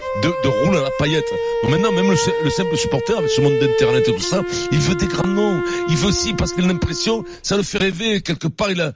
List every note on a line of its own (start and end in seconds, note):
0.00 1.05 C5
1.05 3.14 A#4
3.14 4.20 A4
4.21 7.36 F4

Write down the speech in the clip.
de, de roule à la paillette. Donc maintenant, même le, le simple supporter, avec ce monde d'internet et tout ça, il veut des grands noms. Il veut aussi, parce qu'il a l'impression, ça le fait rêver, quelque part, il a...